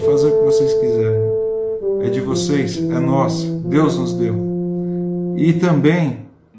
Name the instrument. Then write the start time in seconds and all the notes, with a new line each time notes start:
tuba
0.00 A3
1.80 G3
2.29 F3
2.73 E3
3.63 F3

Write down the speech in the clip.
fazer o que vocês quiserem. É de vocês, é nosso, Deus nos deu. E também